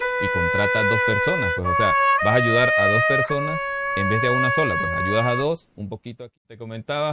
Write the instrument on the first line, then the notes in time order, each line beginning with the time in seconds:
trumpet
0.00 B4
1.64 C#5
2.18 D#5
3.28 C#5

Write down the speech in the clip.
y contrata a dos personas, pues, o sea, vas a ayudar a dos personas en vez de a una sola, pues ayudas a dos, un poquito aquí te comentaba